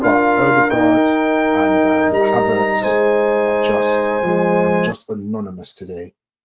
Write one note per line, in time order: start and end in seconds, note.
0.00 0.71 D4
0.00 0.69 F4
0.00 2.80 A#4
0.00 0.70 F5
0.69 4.22 D#4
0.69 2.11 D#4
0.69 2.11 G5
2.11 2.81 G3
2.11 2.83 A#5
2.80 4.22 G#3
2.80 4.92 C5
2.80 4.92 G#5
4.22 4.92 F3
4.22 4.92 G#3